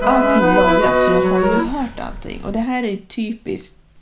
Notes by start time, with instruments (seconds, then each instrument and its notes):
0.00 bassoon G#3, clarinet B3, oboe B4, flute E5
0.22 clarinet C#4
0.39 bassoon B3, clarinet D#4, flute F#5
0.61 clarinet E4, flute E5
0.78 bassoon B2, clarinet F#4, flute D#5
1.22 bassoon F#3, flute C#5
1.42 oboe A#4
1.55 clarinet E4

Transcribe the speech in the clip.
allting lagras, så jag har ju hört allting. Och det här är typiskt,